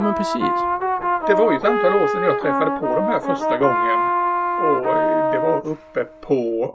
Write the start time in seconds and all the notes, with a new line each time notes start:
0.00 E4
0.40 F4
0.81 F#4
1.01 F4
1.21 D#4
1.63 G#4
2.41 C#4
2.81 D#4
3.23 C#4
3.40 D#4
3.62 F4
4.83 D#4